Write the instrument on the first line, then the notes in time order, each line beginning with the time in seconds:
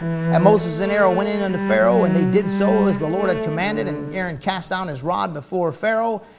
cello
0.00 E3
0.58 A3
1.49 G3
1.80 F#3
2.42 G3
2.99 A3
3.60 D3